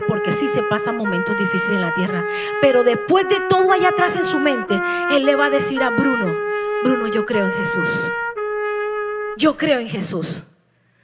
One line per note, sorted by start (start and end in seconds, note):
0.00 1.03 G#4
1.03 2.07 A#4
2.07 3.11 G#4
3.14 3.67 F#4
3.67 4.14 G#4
4.14 4.66 F#4
4.68 5.20 F4
5.22 5.74 G#4
5.75 6.25 A#4
6.25 7.29 G#4
7.32 8.35 A#4
8.35 9.40 G#4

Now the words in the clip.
porque sí se pasan momentos difíciles en la tierra. Pero después de todo allá atrás en su mente, él le va a decir a Bruno, Bruno, yo creo en Jesús. Yo creo en Jesús.